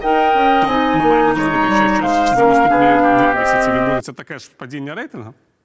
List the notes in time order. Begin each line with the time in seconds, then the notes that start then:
0.00 D#4 A#4 D#5 G5
0.34 C#4
0.65 C4 D#4 G#5
1.02 A#3
1.35 G#3 C#5 A#5
1.67 G3
2.02 G#3 C5 F5
2.35 A#3 C#4 A#4
2.66 B3 D4 G#4
3.02 G4
3.33 C4 D#5